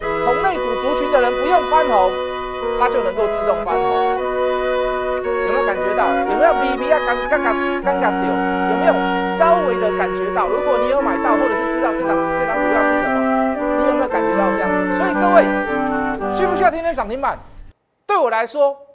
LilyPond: <<
  \new Staff \with { instrumentName = "flute" } { \time 4/4 \tempo 4 = 115 e''4 dis''2.~ | dis''2 e''4 fis''4 | dis''2 cis''4 dis''8 f''8 | fis''4 gis''2 fis''4~ |
fis''2 cis''2 | d''4 cis''4 b'2 | d''4 e''4 d''4 c''4 | d''8 c''8 b'4 a'4 g'4 | }
  \new Staff \with { instrumentName = "oboe" } { \time 4/4 b'1~ | b'2. cis''4 | b'2 cis''4 b'4 | ais'4 dis''4 cis''4 ais'4~ |
ais'1 | b'4 a'2 g'4~ | g'2. a'4~ | a'4 g'4. fis'8 d'4 | }
  \new Staff \with { instrumentName = "clarinet" } { \time 4/4 gis'4 fis'2.~ | fis'2 gis'4 fis'4~ | fis'1~ | fis'2 f'4 cis'4~ |
cis'2 fis'2~ | fis'4 e'2. | d'4 c'4 d'4 e'4 | d'2 c'4 b4 | }
  \new Staff \with { instrumentName = "bassoon" } { \time 4/4 e4 b2.~ | b4 ais4 gis4 ais4 | b2 ais4 b8 cis'8 | dis'8 cis'8 b4 cis'4 fis4~ |
fis1 | b4 cis'8 d'8 e'4 e4 | b4 c'4 b4 a8 g8 | fis4 g4 d4 g,4 | }
>>